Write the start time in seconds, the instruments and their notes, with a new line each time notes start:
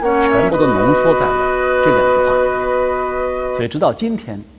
0.00 bassoon A#3, clarinet C#4, oboe C#5, flute F#5
0.29 flute E5
0.51 bassoon B3, clarinet F#4, oboe B4, flute D#5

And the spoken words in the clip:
全部都浓缩在了这两句话里面。所以，直到今天，